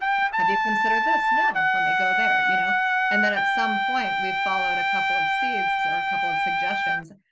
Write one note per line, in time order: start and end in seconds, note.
0.00 0.31 G5
0.32 1.54 A5
1.54 3.35 F#5
3.35 7.02 G5